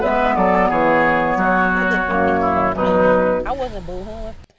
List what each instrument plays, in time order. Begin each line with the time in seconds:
0.00 bassoon G#3, clarinet B3, oboe B4, flute E5
0.35 bassoon F#3, oboe A4, flute D5
0.69 bassoon E3, oboe G#4, flute C#5
1.36 bassoon F#3, oboe F#4
2.08 bassoon F#2, clarinet A#3
2.40 oboe E4
2.72 bassoon B2, clarinet F#3, oboe D#4, flute B4